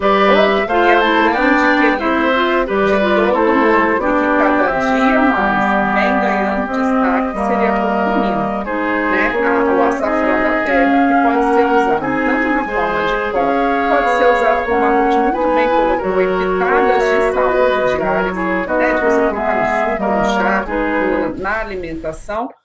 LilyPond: <<
  \new Staff \with { instrumentName = "flute" } { \time 4/4 \tempo 4 = 90 d''8 e''8 f''8 a''8 g''4 e''4 | d''4 c''4 d''4 e''4 | d''2 dis''2~ | dis''4 c''4 cis''4 dis''4 |
f''4 fis''4 gis''2 | f''2 fis''4 gis''4 | cis''4 fis''8 e''8 dis''4 cis''4 | dis''4 e''4 dis''8 cis''8 b'4 | }
  \new Staff \with { instrumentName = "oboe" } { \time 4/4 b'4 c''4 d''4 c''4 | b'4 a'4 g'2~ | g'2. ais'4~ | ais'4 gis'4. g'8 gis'4~ |
gis'4 ais'4 gis'4 c''4 | cis''2. b'4 | ais'4 cis''4 b'4 ais'8 gis'8 | fis'4 gis'4 ais'4 gis'4 | }
  \new Staff \with { instrumentName = "clarinet" } { \time 4/4 g'4 f'8 e'8 d'4 e'8 f'8 | g'8 f'8 e'4 d'4 c'4 | b2 c'4 ais4~ | ais4 dis'4 cis'4 dis'4 |
cis'2 dis'4 gis'4~ | gis'2 cis'4 dis'8 e'8 | fis'2.~ fis'8 e'8 | dis'8 cis'8 b4 ais4 dis'4 | }
  \new Staff \with { instrumentName = "bassoon" } { \time 4/4 g4 a4 b4 c'4 | g4 a4 b4 c'4 | g2 c'4 g4~ | g4 gis4 ais4 c'4 |
cis'4 ais4 c'4 gis4 | cis'4 b4 ais4 b4 | fis4 ais4 b4 fis4 | b8 ais8 gis4 g4 gis4 | }
>>